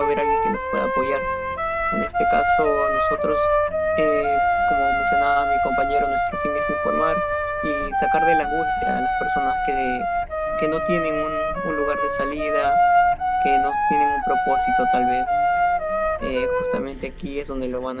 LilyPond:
\new Staff \with { instrumentName = "flute" } { \time 4/4 \tempo 4 = 114 a'4 c''2 e''4 | f''4 dis''4 d''4 dis''4 | f''1 | d''2. g''4 |
fis''2. f''8 dis''8~ | dis''2 cis''4. dis''8 | f''4 fis''4 gis''4 fis''4~ | fis''4 f''4 dis''8. cis''16 b'4 | }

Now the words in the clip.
a haber alguien que nos pueda apoyar. En este caso, nosotros, eh, como mencionaba mi compañero, nuestro fin es informar y sacar de la angustia a las personas que, que no tienen un, lugar de salida, que no tienen un propósito tal vez. Eh, justamente aquí es donde lo van